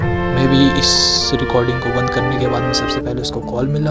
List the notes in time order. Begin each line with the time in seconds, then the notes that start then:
0.00 F3 F4 A4 C5
1.19 A#3 A#4 D5
1.80 B3 G4 D5
2.43 C4 C5 D#5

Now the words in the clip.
मे भी इस रिकॉर्डिंग को बंद करने के बाद मैं सबसे पहले उसको कॉल मिला